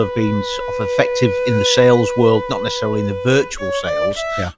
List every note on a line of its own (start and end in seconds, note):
0.00 3.53 B4
3.58 3.84 C#5
3.84 4.14 D5
4.16 4.45 E5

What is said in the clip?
have been sort of effective in the sales world, not necessarily in the virtual sales, Yeah.